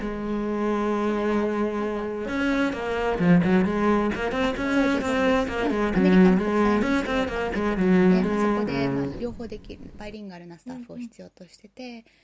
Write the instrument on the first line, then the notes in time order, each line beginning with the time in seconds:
cello
0.00 G#3
2.28 C#4
2.72 A#3
3.18 F3
3.43 F#3
3.65 G#3
4.14 A#3
4.31 C4
4.56 C#4
5.01 C4
5.47 A#3
5.70 G#3
5.95 F#3
6.37 G#3
6.82 C#4
7.06 C4
7.28 A#3
7.54 G#3
7.77 F#3
8.22 G#3
8.66 C#3